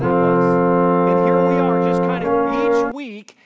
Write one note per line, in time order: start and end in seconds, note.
0.00 2.20 F3
0.00 2.20 C4
0.00 2.21 A4
0.00 2.92 F5
2.20 2.92 A#3
2.20 2.92 C#4
2.20 2.92 A#4